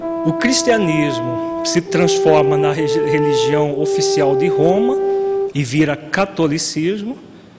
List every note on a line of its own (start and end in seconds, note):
0.00 1.84 E4
1.85 2.76 G4
2.76 3.68 A4
3.69 5.53 G4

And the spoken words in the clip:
o cristianismo se transforma na religião oficial de Roma e vira catolicismo,